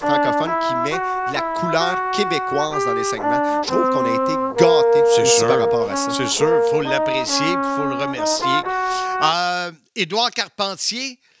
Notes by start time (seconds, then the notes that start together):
0.02 D4
0.46 E4
0.91 F#4
1.35 E4
1.79 F#4
2.72 G4
3.21 D4
3.68 C4
4.55 A#3
5.88 C#4
6.38 A#3
6.84 D#4
7.27 C#4
8.16 D#4
8.41 F4
8.64 F#4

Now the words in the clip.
francophone qui met de la couleur québécoise dans les segments. Je trouve qu'on a été gâtés C'est aussi sûr. par rapport à ça. C'est sûr. Il faut l'apprécier puis il faut le remercier. Euh, Édouard Carpentier,